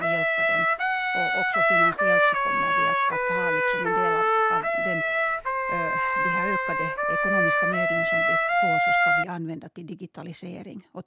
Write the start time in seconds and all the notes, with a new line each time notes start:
0.00 E5
0.79 F#5
1.53 E5
1.97 D5
2.33 C#5
3.10 B4
3.85 A4
4.63 E5
5.44 C5
6.97 D5
7.73 E5
8.48 F5